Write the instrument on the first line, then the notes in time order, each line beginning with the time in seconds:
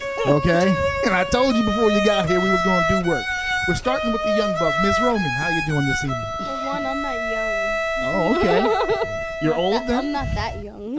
violin
0.00 C#5
1.49 D#5
2.27 E5
3.03 F#5
3.84 D#5
4.56 E5
5.14 G#5
5.69 F#5
6.08 E5